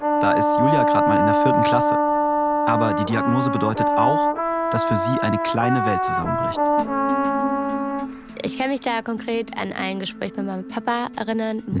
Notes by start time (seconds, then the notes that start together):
0.00 D4
3.12 C#4
3.75 D4
4.35 E4
5.61 F#4
6.24 E4
6.55 D4
6.85 C#4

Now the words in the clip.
Da ist Julia gerade mal in der vierten Klasse. Aber die Diagnose bedeutet auch, dass für sie eine kleine Welt zusammenbricht. Ich kann mich da konkret an ein Gespräch mit meinem Papa erinnern im mhm.